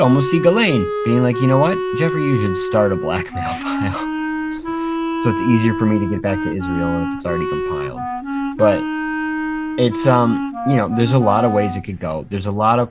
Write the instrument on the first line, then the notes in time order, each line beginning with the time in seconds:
clarinet
0.00 F#4
0.63 G#4
1.29 F#4
3.28 B3
3.58 C#4
3.94 D#4
4.62 E4
6.22 D#4
6.55 C#4
7.24 F#4
7.91 B3
8.21 C#4
8.55 D#4
9.87 E4
10.18 C#4
10.51 A#3
10.86 B3
11.02 C#4
11.17 B3